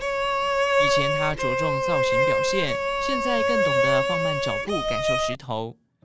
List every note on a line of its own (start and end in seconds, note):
0.00 1.33 C#5
1.37 2.66 C5
2.66 4.66 C#5
4.68 5.35 D#5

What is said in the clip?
以前他着重造型表现，现在更懂得放慢脚步感受石头。